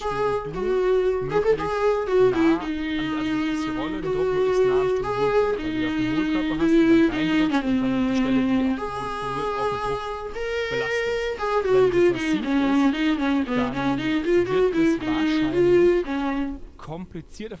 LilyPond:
\new Staff \with { instrumentName = "viola" } { \time 4/4 \tempo 4 = 116 gis'4 fis'4. gis'16 a'16 gis'4 | fis'8 e'8 dis'2~ dis'8. fis'16~ | fis'4.~ fis'16 gis'4 dis'4~ dis'16~ | dis'8. e'4 dis'8. cis'16 c'4~ c'16~ |
c'4 gis'2. | ais'2 gis'8 fis'8 f'8 dis'8 | cis'4 dis'8 cis'8 b8 cis'8 dis'8 f'8 | fis'8 e'8 dis'4 f'4 cis'4 | }